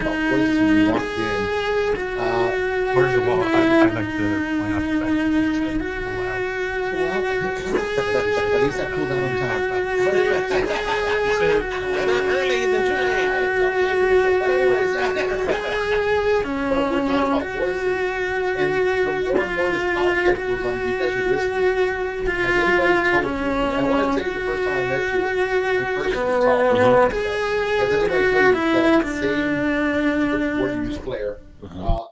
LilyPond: \new Staff \with { instrumentName = "cello" } { \time 4/4 \tempo 4 = 62 dis'4 gis'4 fis'4. e'8 | dis'2 fis'2 | gis'4 fis'2 gis'4 | fis'1 |
gis'4 cis'4 fis'2 | f'4 fis'2 f'4 | cis'4 fis'2 b4 | gis'4 fis'8 e'8 d'2 | }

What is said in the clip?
about voices when you walked in, uh, First of all, I'd, I'd like to point out the fact that you said pull out. Pull out. I did pull out. As said, At least I pull pulled out on time. About. But anyway, You said pull Better out. early than too Nah, late. it's okay, premature. But anyways, but we're talking about voices, and the more and more this podcast goes on, if you guys are listening, has anybody told you? And I want to tell you, the first time I met you, we personally talked and Mhm. stuff like that. Has anybody told you that same the word you use, flair, Mhm. uh,